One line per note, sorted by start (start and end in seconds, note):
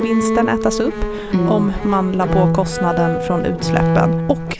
0.00 0.89 A3
0.89 1.31 G#3
1.31 1.77 F#3
1.78 2.24 G#3
2.25 2.69 E3
2.69 3.60 B3
3.61 4.52 E3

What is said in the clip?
vinsten ätas upp mm. om man la på kostnaden från utsläppen. Och